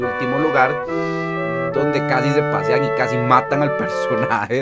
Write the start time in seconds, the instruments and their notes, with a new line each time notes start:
0.00 tuba B3, trombone F#4, horn B4, trumpet D5
0.87 tuba E3, trombone G4, trumpet E5
1.33 horn C#5
1.71 tuba D3, trombone A4, horn D5, trumpet F#5
2.59 tuba A3, horn C#5, trumpet E5
3.48 tuba F#3, horn D5, trumpet D5
3.90 horn C5